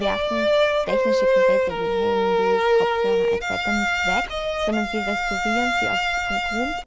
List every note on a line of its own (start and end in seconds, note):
0.00 0.86 D5
0.87 1.69 C5
1.69 3.41 A#4
3.41 4.27 F5
4.29 4.72 D#5
4.72 6.84 F5